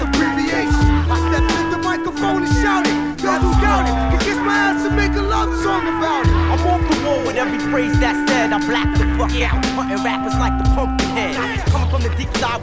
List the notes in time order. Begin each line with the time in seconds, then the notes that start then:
0.00 C#4
0.50 D4
1.05 E4
2.11 D4
3.16 C4
4.25 D4
5.29 E4
7.37 D4
9.50 C4